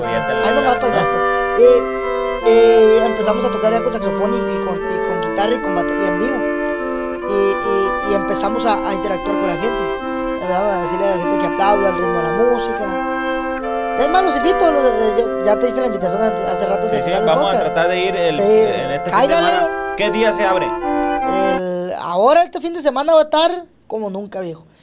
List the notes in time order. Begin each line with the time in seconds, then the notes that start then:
0.00 A3 A4 C5 F5
0.79 B3 G4 D5
1.59 C4 C5 E5
2.01 B3
2.40 A3 F4 F5
2.80 G4 E5
3.16 G3 A4 D5
3.61 F3
3.98 G3 G4 A#4
4.78 A3 A4 C#5
5.20 E4
5.59 D4 F4 D5
6.78 C4
7.20 B3 D5 G5
7.62 A#3
7.82 B3
8.00 C4 E4
8.41 C5
9.20 D4 F4
9.58 E4 G4
9.99 C4 E4
10.40 F4 A5
10.81 E4
11.20 D4 D5
11.59 C4
12.00 A#3 G5
12.79 C4 E4 C5
13.59 A4 D5 F5
14.40 B3 G4
15.20 C4 C5 E5
15.99 F3 A4 F5
19.17 E4 G4 G5
19.99 F4 A5
20.39 E4
20.80 D4 B4 G5
21.20 C4 E4 C5